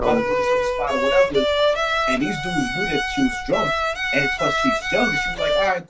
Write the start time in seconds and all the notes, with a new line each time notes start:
0.03 B4
0.87 C#5
1.34 D5
1.75 E5
2.20 F#5
3.52 E5
3.95 F#5
4.38 E5
4.81 F#5
5.37 D5